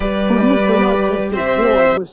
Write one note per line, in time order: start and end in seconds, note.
0.00 1.31 G3
0.00 1.98 G4
0.00 1.30 B4
0.00 1.32 D5
1.32 1.98 C4
1.32 1.98 C5
1.32 1.98 E5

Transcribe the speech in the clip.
When Mr. Rochester ward was